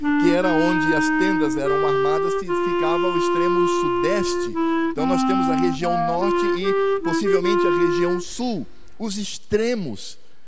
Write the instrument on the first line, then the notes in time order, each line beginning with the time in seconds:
clarinet
0.00 D4
0.38 D#4
1.62 G4
2.45 F4
4.51 E4
4.95 C4
5.79 A#3
6.17 F4
6.60 G4
7.01 E4
7.22 G4
7.40 F4